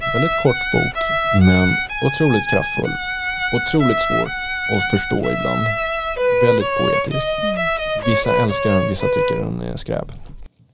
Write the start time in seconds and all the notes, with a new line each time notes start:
0.00 E5
0.45 F#5
0.95 E5
1.41 F#5
1.89 G#5
2.84 F#5
3.79 E5
4.25 F#5
5.23 E5
6.16 B4
6.60 C#5
7.11 D#5
7.56 E5
7.77 D#5
8.02 C#5
8.24 B4
8.48 C#5
8.99 B4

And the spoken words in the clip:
väldigt kort bok men otroligt kraftfull, otroligt svår att förstå ibland, väldigt poetisk. Vissa älskar den, vissa tycker den är skräp.